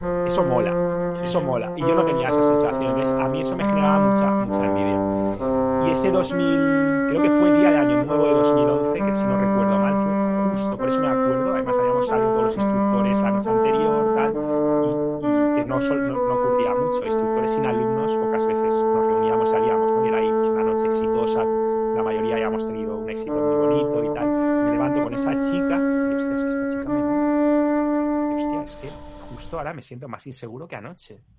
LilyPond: \new Staff \with { instrumentName = "bassoon" } { \time 4/4 \tempo 4 = 67 f2 e8 d8 c4 | g4 g,4 c4 cis'4 | d'4 d4 g2 | c'4 b8 a8 g4 a4 |
d4 d'8 cis'8 b4 a4~ | a1~ | a2 d4 d'4 | cis'2 d'2 | }